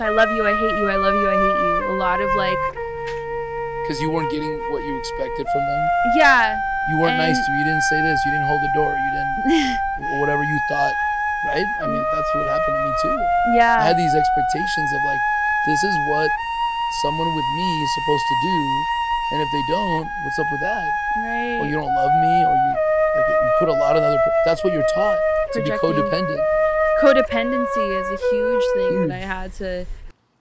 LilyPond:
\new Staff \with { instrumentName = "flute" } { \time 4/4 \tempo 4 = 66 dis''4 d''4 c''4 ais'4~ | ais'2 f''4 g''4~ | g''2. gis''4~ | gis''4 dis''4. f''8 fis''4 |
gis''2 ais''2~ | ais''2 gis''2 | fis''4 dis''4 e''4 dis''4 | cis''4 dis''4 cis''4 b'4 | }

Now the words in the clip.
i love you i hate you i love you i hate you a lot of like Because you weren't getting what you expected from them. yeah You weren't nice to me. You didn't say this. You didn't hold the door. You didn't whatever you thought. Right? I mean, that's what happened to me too. yeah I had these expectations of like, this is what someone with me is supposed to do, and if they don't, what's up with that? right Or you don't love me, or you like you put a lot on other. That's what you're taught to be codependent. codependency is a huge thing that i had to